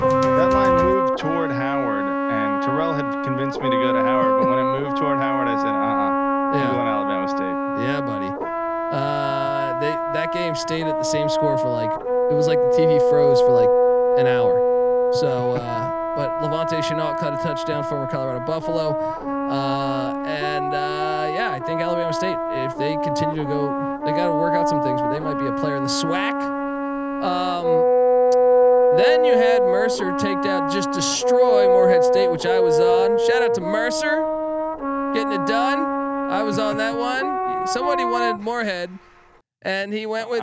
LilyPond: \new Staff \with { instrumentName = "trombone" } { \time 4/4 \tempo 4 = 50 c'4 cis'2 c'4 | cis'2. e'4~ | e'4 dis'4 b2~ | b4 e'2~ e'8 dis'8 |
cis'4 fis'4 e'4 d'8 cis'8 | d'4 cis'2 b4~ | b4 cis'4 b4 ais4 | dis'4 cis'2 fis'8 f'8 | }